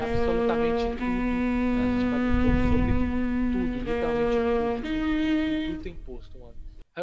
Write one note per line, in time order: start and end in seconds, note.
0.00 0.97 A#3
0.99 3.86 B3
3.86 4.83 A#3
4.83 5.80 D#4